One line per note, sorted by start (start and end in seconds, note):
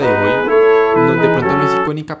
0.00 0.48 B3
0.00 0.45 D#4
0.00 0.24 F#4
0.00 0.49 B4
0.25 0.48 G#4
0.46 0.92 A3
0.46 1.17 E4
0.46 1.18 A4
0.46 0.95 C#5
0.92 1.40 E3
0.92 1.41 B4
1.17 1.41 D#4
1.17 1.38 G#4
1.38 1.87 F#3
1.38 1.87 C#4
1.38 1.86 F#4
1.38 1.87 A4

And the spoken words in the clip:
de hoy, no, de pronto no es icónica,